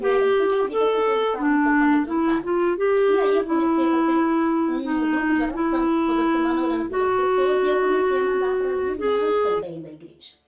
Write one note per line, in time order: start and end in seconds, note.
0.00 0.69 G4
0.70 1.38 A4
1.38 2.06 D4
2.06 2.40 E4
2.43 2.76 F4
2.76 3.45 G4
3.45 4.82 E4
4.82 5.51 D#4
5.53 6.89 E4
6.89 8.96 F#4
8.97 9.63 G#4